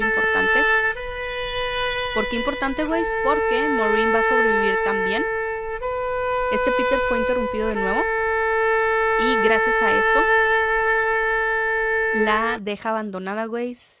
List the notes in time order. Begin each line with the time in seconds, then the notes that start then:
0.00 A4
0.95 B4
2.90 A4
5.81 B4
7.74 A4